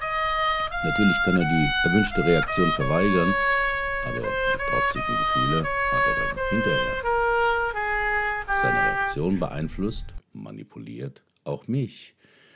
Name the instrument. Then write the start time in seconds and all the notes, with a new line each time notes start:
oboe
0.00 D#5
0.71 F5
1.39 F#5
2.10 F5
2.46 D#5
2.79 C#5
4.22 C5
4.58 C#5
4.94 D#5
5.63 C#5
6.36 C5
7.03 A#4
7.73 G#4
8.47 G4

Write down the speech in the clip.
Natürlich kann er die erwünschte Reaktion verweigern, aber die trotzigen Gefühle hat er dann hinterher. Seine Reaktion beeinflusst, manipuliert auch mich.